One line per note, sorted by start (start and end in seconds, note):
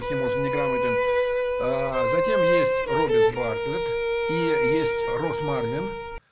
0.01 1.92 B4
1.92 2.86 C5
2.86 3.08 A#4
3.08 3.32 A4
3.34 6.18 A#4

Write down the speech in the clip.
эскимосы, неграмотен. А затем есть Роберт Бартлетт, и есть Рос Марвин,